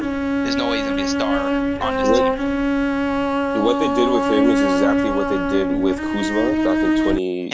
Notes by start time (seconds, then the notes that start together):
0.00 C#4
1.81 C4
2.37 C#4
5.97 D#4